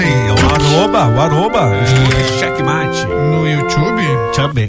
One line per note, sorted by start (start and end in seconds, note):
0.00 0.26 B3
0.00 2.07 D4
0.00 1.01 G4
0.00 0.50 B4
0.27 0.51 C4
0.50 1.47 D4
0.50 1.47 A4
1.01 1.49 F#4
1.47 1.96 B3
1.47 3.06 G4
1.47 2.08 F5
1.96 2.57 C4
2.09 3.55 C4
2.09 2.34 E5
2.34 2.58 F5
2.57 3.05 E3
2.57 3.07 G5
3.06 3.55 A3
3.06 3.54 F4
3.06 4.05 F5
3.54 4.04 F3
3.54 4.52 F4
3.54 4.03 A4
4.04 4.52 A#3
4.04 4.52 A#4
4.04 4.52 C#5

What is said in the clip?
aí. E o arroba, o arroba, É. Estúdio Checkmate. No YouTube Também,